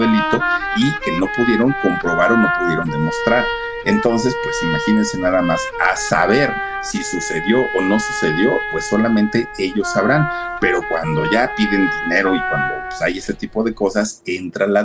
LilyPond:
\new Staff \with { instrumentName = "oboe" } { \time 4/4 \tempo 4 = 147 dis'4 f'8 g'8 gis'8 c''8 gis'4 | g'4 f'2 ais'4~ | ais'4. a'8 ais'2~ | ais'4 c''4 ais'8 gis'8 g'4~ |
g'4 gis'2.~ | gis'1 | f'2 g'8 gis'8 ais'4 | gis'2 fis'2 | }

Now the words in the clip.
delito y que no pudieron comprobar o no pudieron demostrar. Entonces, pues imagínense nada más, a saber si sucedió o no sucedió, pues solamente ellos sabrán, pero cuando ya piden dinero y cuando pues, hay ese tipo de cosas, entra la